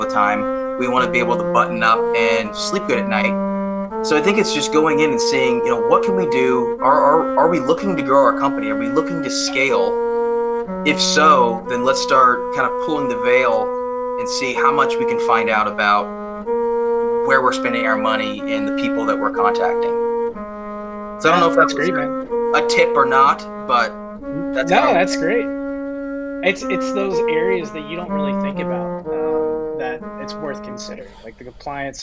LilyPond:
\new Staff \with { instrumentName = "bassoon" } { \time 4/4 \tempo 4 = 62 c'4 f4 ais8 gis8 g4 | a4 ais2 c'4 | cis'2 ais4 fis4 | b2. ais4 |
gis4 ais4 c'4 cis'4 | ais4 gis4 cis'8 c'8 ais4 | gis4 cis'2~ cis'8 c'8 | ais8 gis8 g8 f8 dis4 gis4 | }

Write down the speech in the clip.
the time. We want to be able to button up and sleep good at night. So I think it's just going in and seeing, you know, what can we do? Are, are, are we looking to grow our company? Are we looking to scale? if so, then let's start kind of pulling the veil and see how much we can find out about where we're spending our money and the people that we're contacting. So I don't know if that's great, man. A tip or not, but That's no, that's great. It's it's those areas that you don't really think about um, that it's worth considering, like the compliance